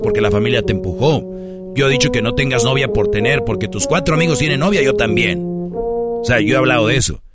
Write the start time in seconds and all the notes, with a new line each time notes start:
0.00 G#3
0.62 F#3
1.89 B3
2.53 A#3
2.86 G#3
3.19 A#3
3.49 F#3
3.79 C#4
4.14 B3
4.47 F#3
4.74 G#3
5.07 F3
5.73 A#3
6.35 D#3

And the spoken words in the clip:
porque la familia te empujó. Yo he dicho que no tengas novia por tener, porque tus cuatro amigos tienen novia, yo también. O sea, yo he hablado de eso.